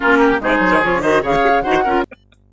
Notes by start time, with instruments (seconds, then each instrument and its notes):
0.00 bassoon A#3, clarinet C#4, oboe F4, flute A#4
0.19 oboe G4
0.39 bassoon G#3, clarinet D#4, oboe G#4, flute C5
0.59 bassoon F#3
0.82 bassoon F3, clarinet F4, flute C#5
1.02 bassoon D#3, clarinet F#4, oboe C5, flute D#5
1.22 bassoon C#3, clarinet G#4, oboe C#5, flute F5
1.61 bassoon D#4, clarinet F#4, oboe C5, flute F#5
1.83 bassoon C#4, clarinet F4, oboe A#4